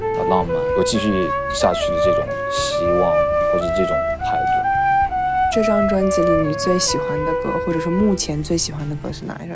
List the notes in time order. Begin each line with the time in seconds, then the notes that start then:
0.00 A4
0.47 B4
0.93 C#5
1.58 D5
1.70 E5
1.80 D5
2.26 C#5
2.70 D5
3.60 E5
4.18 F#5
4.63 G5
5.09 F#5
5.52 E5
5.98 D5
6.43 C#5
6.87 B4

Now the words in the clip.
要浪漫、有继续下去的这种希望或者这种态度。这张专辑里你最喜欢的歌，或者说目前最喜欢的歌是哪一首？